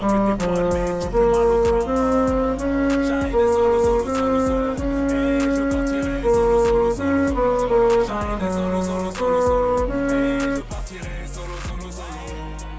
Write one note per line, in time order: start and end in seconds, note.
0.00 0.37 G3
0.37 1.10 F3
1.11 1.85 A#3
1.85 2.57 C4
2.57 3.30 C#4
3.32 4.04 A#3
4.04 4.76 C4
4.76 6.22 C#4
6.22 6.95 A#3
6.96 7.33 C#4
7.33 7.68 B3
7.68 8.05 A#3
8.07 8.39 G#3
8.39 9.12 F#3
9.17 9.87 B3
9.87 10.60 C#4